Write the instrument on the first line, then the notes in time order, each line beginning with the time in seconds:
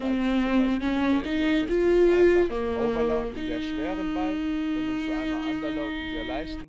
viola
0.00 C4
0.80 C#4
1.24 D#4
1.69 F4
2.50 A#3
3.36 D#4